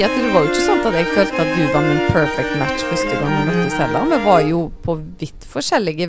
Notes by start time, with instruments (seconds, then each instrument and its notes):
0.00 cello C4, viola D#4, violin C5 G#5
0.21 violin G5
0.41 cello D4, viola F4, violin F5
0.66 violin A#4
0.85 viola D#4, cello D#4, violin G5
1.07 viola D4
1.29 cello C4, viola D#4, violin C5 G#5
1.73 cello D4, viola F4, violin F5
1.95 violin A#4
2.15 cello D#4, viola D#4, violin G5
2.40 cello D4
2.60 cello C4, violin C5
2.79 cello A#3
3.02 cello G#3, violin F5
3.23 cello G3, violin A#4 G5
3.47 cello F3, violin G#4
3.67 cello D#3, violin A#4
4.08 cello A#3, viola D4, violin F5
4.30 violin G#4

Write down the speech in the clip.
det var jo ikke sånn at jeg følte at du var min perfect match første gang vi møttes heller. Vi var jo på vidt forskjellige